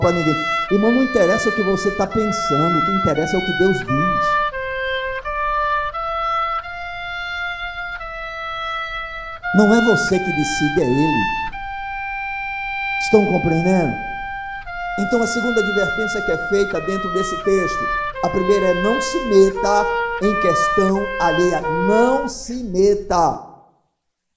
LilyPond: \new Staff \with { instrumentName = "oboe" } { \time 4/4 \tempo 4 = 86 e''4 d''2 e''4~ | e''8 fis''4 d''4 c''4 d''8~ | d''8 e''4 f''2 e''8~ | e''4. f''4 g''4 a''8~ |
a''8 g''2.~ g''8~ | g''4 f''2. | dis''4 d''4 c''2 | ais'4 d''4 c''4 ais'4 | }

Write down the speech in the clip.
para ninguém. Irmão, não interessa o que você está pensando, o que interessa é o que Deus diz. Não é você que decide, é Ele. Estão compreendendo? Então, a segunda advertência que é feita dentro desse texto, a primeira é não se meta em questão alheia. Não se meta.